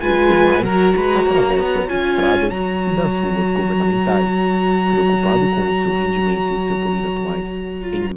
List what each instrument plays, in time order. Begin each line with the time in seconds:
0.00 cello G#3, viola F4, violin B4 G#5
0.62 cello F#3, viola F#4, violin A#4 A#5
0.96 cello G#3, violin B4
1.25 cello A#3, violin C#5
1.56 cello B3
1.88 cello C#4, viola F4, violin G#5
2.50 cello F#3, viola F#4, violin A#5
7.81 viola F4